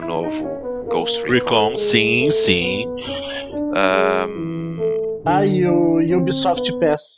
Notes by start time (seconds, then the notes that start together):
0.00 E4
0.23 D#4
0.42 C#4
0.62 B3
0.87 A#3
1.31 B3
1.50 A3
1.74 G#3
2.18 A3
2.60 B3
3.06 C#4
3.52 D4
3.91 G#3
4.34 E3
4.77 A3
5.24 D3
5.65 D4
6.09 C4
6.54 B3